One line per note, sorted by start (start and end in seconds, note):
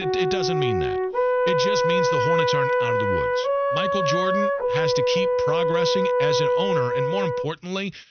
0.00 1.13 F#4
1.13 3.43 B4
3.43 4.58 C#5
4.59 7.48 B4